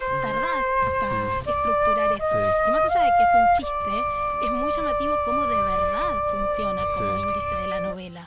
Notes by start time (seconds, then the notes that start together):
0.00 C5
1.45 D5
2.18 D#5
2.88 F5
3.61 D5